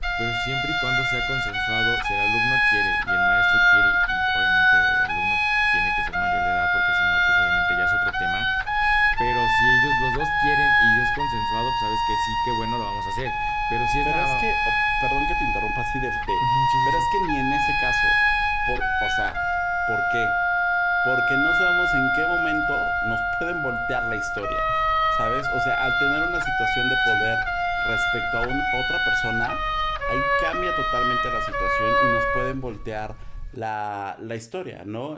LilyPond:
\new Staff \with { instrumentName = "oboe" } { \time 4/4 \tempo 4 = 59 f''4. fis''8 gis''4 f''4 | fis''4 gis''4 f''2 | fis''8 gis''8 a''4 gis''4 ais''4~ | ais''4 gis''2. |
ais''4 gis''4. fis''8 f''4~ | f''1 | dis''4 f''4 fis''4 f''4 | fis''4 dis''8 cis''8 dis''4 cis''4 | }